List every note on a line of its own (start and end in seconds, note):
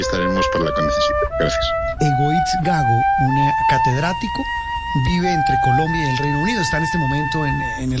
0.00 0.63 C5
0.63 1.28 D5
1.29 1.94 E5
1.96 2.61 F#5
2.64 3.27 G5
3.27 3.91 A5
3.91 5.21 A#5
5.22 5.84 G5
5.84 7.80 A5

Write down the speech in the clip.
estaremos para la que necesite. Gracias. Egoitz Gago, un catedrático, vive entre Colombia y el Reino Unido, está en este momento en, el,